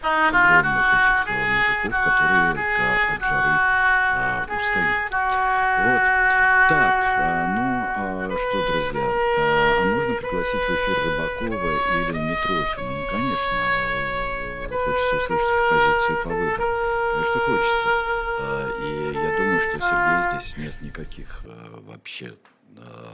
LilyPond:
\new Staff \with { instrumentName = "oboe" } { \time 4/4 \tempo 4 = 94 dis'8 f'8 fis'4 gis'4 fis'4 | gis'4 fis'2 gis'4 | fis'1~ | fis'4 b'4 ais'2 |
b'2 cis''4 dis''4 | cis''2. b'4 | ais'4. a'8 ais'2~ | ais'2 a'4 f'4 | }